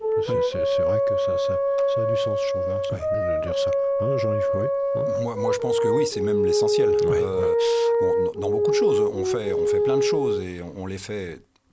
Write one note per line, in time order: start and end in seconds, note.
0.00 0.26 A4
0.26 0.51 B4
0.51 2.99 C#5
3.00 3.47 D#5
3.47 5.29 C#5
5.35 5.58 B4
5.58 6.10 A#4
6.12 7.29 G#4
7.29 8.33 A#4
8.34 9.13 G#4
9.14 9.40 F#4
9.40 10.45 G#4